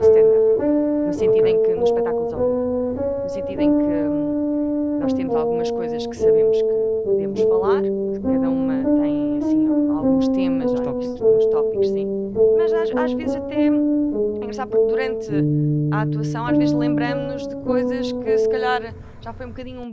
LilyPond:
\new Staff \with { instrumentName = "tuba" } { \time 4/4 \tempo 4 = 102 a4 d'4 a4 ais4 | b4 cis'4 d'2~ | d'8 c'8 ais4. a4. | g8 a8 g4 c'4 d'4 |
dis'8 d'8 c'4 b4 a4 | g4 a4 b8 cis'8 d'4 | gis4 a4 d2 | d'4 cis'4 b4 a4 | }